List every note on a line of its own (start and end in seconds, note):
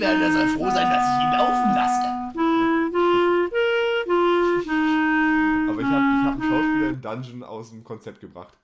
0.00 0.58 D#4
0.59 2.32 B3
2.34 2.90 E4
2.90 3.48 F4
3.51 4.06 A#4
4.06 4.63 F4
4.64 5.78 D#4
5.78 6.35 C#4
6.36 6.94 D#4